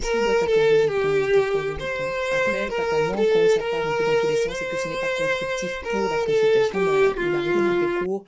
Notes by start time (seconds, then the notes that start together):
0.02 A#4
0.46 A4
0.87 G4
1.79 C5
2.69 A#4
3.16 A4
3.59 A#4
4.48 C5
5.84 A#4
6.26 A4
6.73 G4
7.16 F4